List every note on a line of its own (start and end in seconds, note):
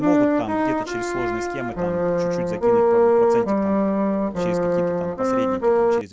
0.00 0.43 D4
0.47 0.86 D#4
0.86 1.72 F4
1.75 2.60 F3
2.60 3.44 A#3
3.44 4.30 G3
4.34 5.16 F3
5.16 5.59 C4
5.61 6.01 A#3